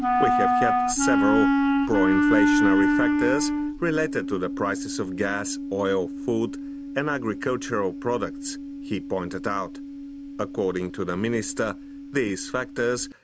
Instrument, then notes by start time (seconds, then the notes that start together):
clarinet
0.00 B3
0.96 C#4
1.89 D4
3.75 C#4